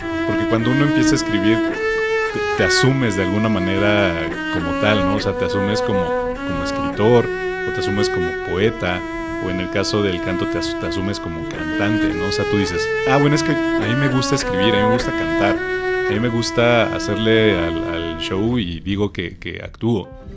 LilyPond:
\new Staff \with { instrumentName = "cello" } { \time 4/4 \tempo 4 = 104 e'4 dis'4 e'4 a'4 | gis'8 fis'8 e'2~ e'8 dis'8 | cis'4 b2 cis'4 | fis'2. e'4~ |
e'1 | dis'4 gis'4 a'4 e'4 | d'8 cis'8 b4 e'4 fis'4 | e'1 | }